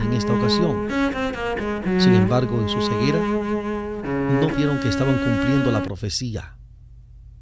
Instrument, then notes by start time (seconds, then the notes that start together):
cello
0.01 G#3
0.89 C#4
1.12 C4
1.34 A#3
1.59 G#3
1.85 F#3
2.27 G#3
4.03 C#3
4.52 C#4